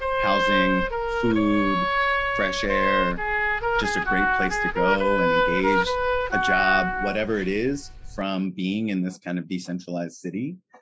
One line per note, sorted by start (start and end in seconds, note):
0.00 0.90 C5
0.90 1.34 A#4
1.34 2.68 C#5
2.68 3.13 C5
3.17 3.62 G#4
3.62 3.83 A#4
3.83 4.05 G#4
4.05 4.49 F#4
4.49 4.71 G#4
4.75 4.97 A#4
4.99 5.63 B4
5.63 5.85 A#4
5.85 6.30 B4
6.30 7.20 F#4